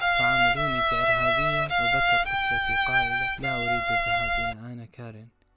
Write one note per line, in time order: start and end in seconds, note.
0.00 0.55 F5
0.55 1.69 E5
1.69 2.25 F5
2.25 3.38 G5
3.42 4.53 F5